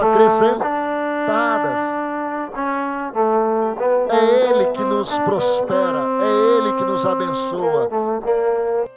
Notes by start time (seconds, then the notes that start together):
0.00 A3
0.62 D4
2.55 C#4
3.13 A3
3.78 B3
4.09 A3
4.43 B3
4.74 C4
5.09 D4
5.36 B3
5.68 C4
7.58 A#3
7.89 A3
8.24 A#3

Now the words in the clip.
acrescentadas. É Ele que nos prospera, é Ele que nos abençoa.